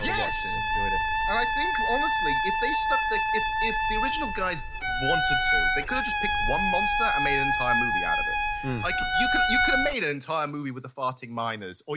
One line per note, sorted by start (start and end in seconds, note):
0.00 4.80 A5
4.80 5.82 F#5
5.88 8.88 G#5
8.88 9.89 F#5